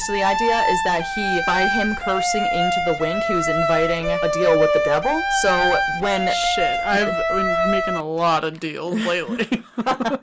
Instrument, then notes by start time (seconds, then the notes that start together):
violin
0.00 A5
0.99 G5
2.00 F5
2.99 E5
4.02 D5
5.02 G5
6.02 F5
7.00 E5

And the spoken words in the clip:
So the idea is that he, by him cursing into the wind, he was inviting a deal with the devil. So when Shit, I've been making a lot of deals lately.